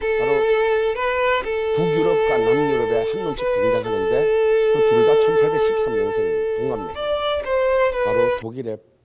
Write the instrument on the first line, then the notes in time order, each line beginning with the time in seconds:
violin
0.01 A4
0.95 B4
1.44 A4
3.38 B4
3.83 A4
6.94 D5
7.44 C5
7.92 B4